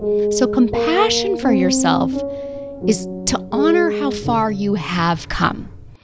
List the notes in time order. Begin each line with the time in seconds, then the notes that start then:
0.00 G#3
0.72 A#3
1.42 C4
2.12 C#4
2.81 F#3
3.51 G#3
4.24 C#3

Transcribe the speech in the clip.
So, compassion for yourself is to honor how far you have come.